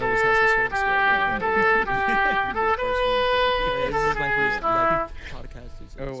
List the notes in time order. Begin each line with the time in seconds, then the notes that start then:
0.00 A4
0.70 G4
1.40 A4
1.86 G4
2.54 A4
2.77 B4
3.91 A4
4.14 G#4
4.61 E4